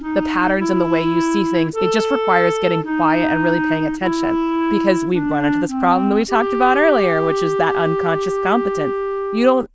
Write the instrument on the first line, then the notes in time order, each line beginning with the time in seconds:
clarinet
0.00 D#4
0.57 E4
1.72 A4
2.84 D#4
4.00 E4
5.11 D4
5.67 C4
6.28 G4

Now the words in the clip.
the patterns and the way you see things it just requires getting quiet and really paying attention because we run into this problem that we talked about earlier which is that unconscious competence you don't